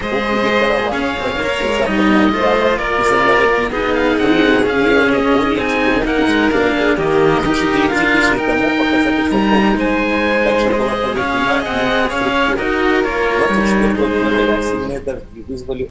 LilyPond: <<
  \new Staff \with { instrumentName = "oboe" } { \time 4/4 \tempo 4 = 129 dis''2 f''2 | dis''2 d''2 | dis''8 f''8 fis''4 f''4 dis''4 | gis''4 fis''4 f''4 dis''4~ |
dis''4 f''4 g''2 | ais''4 gis''2 dis''4 | f''4 fis''4 f''4 dis''4 | cis''2 c''2 | }
  \new Staff \with { instrumentName = "violin" } { \time 4/4 c''2 cis''2~ | cis''4 c''4 ais'2 | gis'1~ | gis'4 ais'4. gis'8 g'4 |
ais'1~ | ais'4 c''2. | cis''4 dis''4 cis''4 ais'4~ | ais'2 gis'2 | }
  \new Staff \with { instrumentName = "cello" } { \time 4/4 gis'2. ais'4 | dis'4 f'2. | dis'2 cis'2 | dis'2 d'4 ais4 |
g'4 f'4 dis'2~ | dis'2. gis'4~ | gis'2. fis'4 | f'4 dis'2. | }
  \new Staff \with { instrumentName = "cello" } { \time 4/4 gis2 cis'8 c'8 ais8 gis8 | g4 a4 ais2 | b4 c'4 cis'2 | c'4 ais8 gis8 ais4 dis4 |
dis'4 d'4 dis'2 | g4 gis2. | cis'4 c'4 cis'4 dis'4 | ais4 g4 gis2 | }
>>